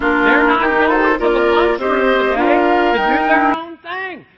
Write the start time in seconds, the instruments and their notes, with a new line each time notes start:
0.00 bassoon A#3, clarinet D4, oboe F4, flute A#4
0.59 bassoon D#3, clarinet D#4, oboe G4
0.88 oboe A4, flute C5
1.19 bassoon A#3, clarinet F4, oboe A#4, flute D5
1.77 bassoon C4, clarinet G4, oboe C5, flute D#5
2.34 bassoon D4, clarinet F4, oboe A#4, flute F5
2.96 clarinet D#4, bassoon D#4, flute G5
3.28 clarinet D4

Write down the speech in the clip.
They're not going to the lunchroom today to do their own thing.